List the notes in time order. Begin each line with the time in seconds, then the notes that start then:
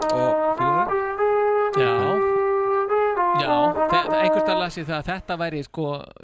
0.00 D#4
0.57 F4
0.88 G4
1.17 G#4
1.72 G4
2.88 G#4
3.16 F4
3.45 D4
3.75 D#4
3.89 F4
4.06 D#4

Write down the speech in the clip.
og fílaði vel Já Já, einhvers stað las ég það að þetta væri sko